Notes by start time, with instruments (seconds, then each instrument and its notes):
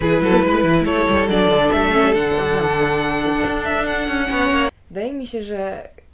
0.00 cello E3, viola E4, violin G#4 B4
0.21 cello F#3, violin A4
0.43 cello G#3, violin B4
0.63 cello E3
0.85 cello A3, violin A4 C#5
1.09 cello G3
1.27 cello F#3, viola D4, violin D5
1.47 cello D3
1.71 cello A3, violin E5
1.92 viola C#4
2.13 cello D3, viola D4, violin F#5
3.45 cello D4
3.64 violin E5
3.86 violin F#5
4.07 cello C#4
4.25 cello B3, viola C#4, violin C#5
4.50 cello A#3